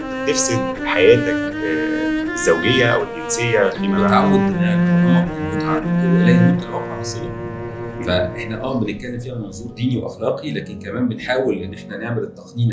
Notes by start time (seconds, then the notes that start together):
0.00 C4
0.78 D4
1.52 D#4
2.26 F4
3.00 A#3
3.77 G3
4.52 F3
5.26 D#3
5.83 F3
6.58 A#2